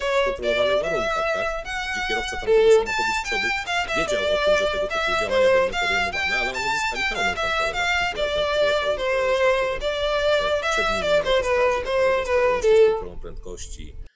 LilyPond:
\new Staff \with { instrumentName = "violin" } { \time 4/4 \tempo 4 = 147 cis''4 d''4 e''2 | fis''2 a'4 a''4 | g''4 f''8 e''8 d''2 | e''4 c''4 f''4 g''4 |
a''4 g''8 f''8 e''4 f''4 | d''2 c''2 | d''2 e''4 d''8 c''8 | b'4 c''4 b'4 a'4 | }